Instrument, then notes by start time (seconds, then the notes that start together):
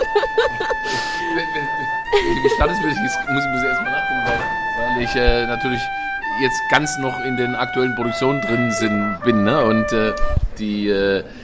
trumpet
0.00 A5
2.04 A#5
2.65 A5
2.95 G5
3.26 F5
3.85 G5
4.40 A5
5.03 G5
6.21 A5
6.82 F#5
8.00 E5
9.20 D5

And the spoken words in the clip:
wenn, wenn, wenn du gestartet muss ich, ich erstmal nachgucken, weil, weil ich äh, natürlich jetzt ganz noch in den aktuellen Produktionen drin sind, bin. Ne? Und äh, die, äh,